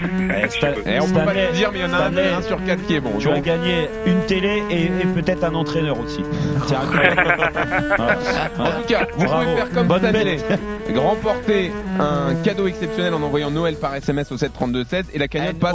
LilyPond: \new Staff \with { instrumentName = "cello" } { \time 4/4 \tempo 4 = 139 fis4 ais4 fis4 b4 | c'4 cis'8 a8 fis8 gis8 cis4 | b4 a4 gis4 fis4 | d1~ |
d4. d'4 b4 ais8~ | ais4. b4 f8 fis8 d8 | a8 gis8 a4 b8 a8 gis8 fis8 | e4 a2. | }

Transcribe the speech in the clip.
Eh, Et on peut pas Stanley, le dire, mais il y en a un, Stanley, un sur quatre qui est bon. Tu as Donc, gagné une télé et, et peut-être un entraîneur aussi. C'est incroyable. Voilà. En tout cas, vous Bravo. pouvez faire comme Bonne Stanley, fête. remporter un cadeau exceptionnel en envoyant Noël par SMS au 732-16 et la cagnotte passe